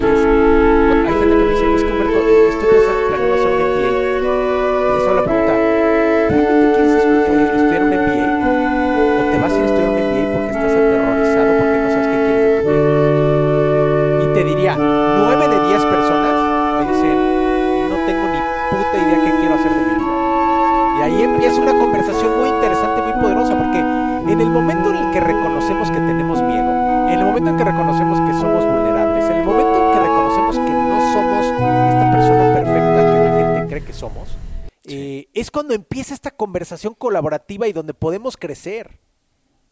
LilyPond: <<
  \new Staff \with { instrumentName = "flute" } { \time 4/4 \tempo 4 = 57 a'4 b'4 cis''2 | d''4 e''4 fis''2~ | fis''4 e''2. | d''2 fis''2~ |
fis''4 gis''2 a''4 | gis''4 fis''2 gis''4~ | gis''4 fis''4 gis''4 e''4 | fis''8 gis''16 a''16 gis''4 fis''4 e''4 | }
  \new Staff \with { instrumentName = "viola" } { \time 4/4 e'2 a'4 cis''4 | b'4 a'2. | b'2 a'2~ | a'2 d''2 |
b'2. cis''4 | gis'4 cis''4 b'2~ | b'1 | cis''4 b'4. a'8 gis'4 | }
  \new Staff \with { instrumentName = "clarinet" } { \time 4/4 cis'4 e'4. fis'4.~ | fis'4 e'4 d'2~ | d'2 cis'2 | fis'2 a'2 |
fis'4 e'2.~ | e'2 dis'4 e'4~ | e'4. dis'8 e'2~ | e'2 dis'4 b4 | }
  \new Staff \with { instrumentName = "tuba" } { \time 4/4 a4 gis4 a4 ais4 | b4 cis'4 d'4. cis'8 | b8 a8 g4 a2 | d2 d'2 |
dis'4 e'4 dis'4 cis'4 | b4 a4 b4 e8 fis8 | gis8 e8 b4 e4 gis4 | a4 b4 b,4 e4 | }
>>